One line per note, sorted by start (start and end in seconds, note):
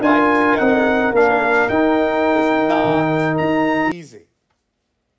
0.00 0.56 D4
0.00 0.59 F4
0.00 3.92 A#4
0.00 0.57 G#5
0.57 1.11 C4
0.57 1.14 D#4
0.57 1.13 F#5
1.11 1.67 A#3
1.11 1.70 D4
1.11 1.68 F5
1.68 2.81 D#4
1.68 3.92 D#4
1.68 3.37 G5
2.84 3.39 D#3
3.37 3.92 D#4
3.37 3.92 A#5